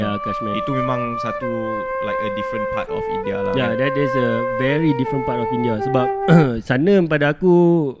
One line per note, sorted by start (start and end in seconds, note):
0.00 1.41 D5
1.41 2.85 C5
2.87 3.23 A4
3.23 3.59 B4
3.59 4.67 C5
4.67 5.03 A#4
5.03 5.76 A4
5.76 6.48 G4